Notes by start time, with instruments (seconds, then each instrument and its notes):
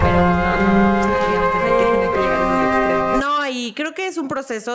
0.00 double bass F3, cello G#4, flute C5 F5
0.55 double bass G3
1.06 double bass G#3, flute C5
1.60 double bass A#3
2.12 double bass C4, cello G4, flute D#5